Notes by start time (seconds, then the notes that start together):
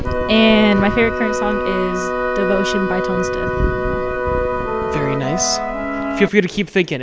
0.00 B2 F#4 B4 D#5
4.12 B3
4.65 A3
5.20 G#3 B3 E5
5.73 C#4